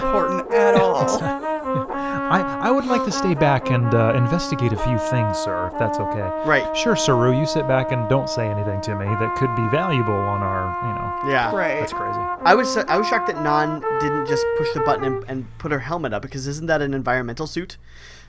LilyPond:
\new Staff \with { instrumentName = "trombone" } { \time 4/4 \tempo 4 = 126 c'4 ais4 c'8 cis'8 dis'8 c'8 | cis'2 c'8 cis'8 dis'8 c'8 | cis'2 dis'2 | d'4 dis'2.~ |
dis'2. f'4~ | f'1 | dis'4 f'4 c'4 f'4 | e'4 a'4 ais'4 a'8 g'8 | }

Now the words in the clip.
important at all. I, I would like to stay back and uh, investigate a few things, sir, if that's okay. Right. Sure, Saru, you sit back and don't say anything to me that could be valuable on our, you know. Yeah. Right. That's crazy. I was I was shocked that Nhan didn't just push the button and, and put her helmet up because isn't that an environmental suit?